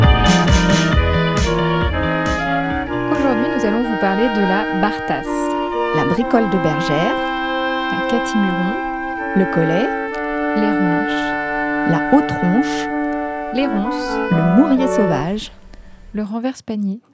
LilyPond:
<<
  \new Staff \with { instrumentName = "flute" } { \time 4/4 \tempo 4 = 126 gis'4 dis''2 cis''4 | dis''4 f''8 fis''8 gis''2 | g''2. ais''4~ | ais''4 g''2.~ |
g''1~ | g''4~ g''16 fis''2~ fis''8.~ | fis''1~ | fis''2 e''4 d''4 | }
  \new Staff \with { instrumentName = "oboe" } { \time 4/4 dis'4 ais'4 b'4 ais'4 | gis'2 ais'2~ | ais'1 | d''4 c''2.~ |
c''2.~ c''16 a'8.~ | a'1~ | a'1~ | a'4 b'2 a'4 | }
  \new Staff \with { instrumentName = "clarinet" } { \time 4/4 b4 dis'4 gis'4 f'4 | dis'4 cis'8 dis'8 f'2 | dis'2. f'4~ | f'4 e'2.~ |
e'1~ | e'4~ e'16 d'2~ d'8.~ | d'1~ | d'8 e'8 d'8 cis'8 b4 fis'4 | }
  \new Staff \with { instrumentName = "bassoon" } { \time 4/4 gis4 g4 gis4 ais4 | c'4 cis'4 d'2 | dis'2. d'4 | ais4 c'2.~ |
c'2.~ c'16 cis'8.~ | cis'4~ cis'16 d'2 d8.~ | d2. d'4~ | d'8 cis'8 b8 a8 g4 fis4 | }
>>